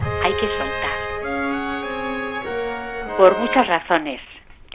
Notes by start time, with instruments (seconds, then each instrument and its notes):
0.00 double bass G#3, trombone G#4, oboe C5, trumpet D#5
1.20 double bass C#4, oboe C#5, trumpet F5
1.52 trumpet F#5
1.82 double bass C4, trumpet G#5
2.44 double bass A#3, trombone A#4, trumpet F#5
3.05 double bass G#3, trombone D#4, oboe C5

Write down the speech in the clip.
hay que soltar. Por muchas razones.